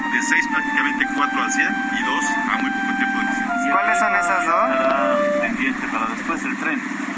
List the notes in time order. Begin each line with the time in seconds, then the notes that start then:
0.00 A#5
0.49 A5
1.00 G5
1.99 A5
2.50 G5
3.47 F5
4.47 E5
4.97 D5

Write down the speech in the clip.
De seis prácticamente cuatro al 100 y dos a muy poco tiempo de acceso. ¿Cuáles son esas dos? Estará pendiente para después el tren.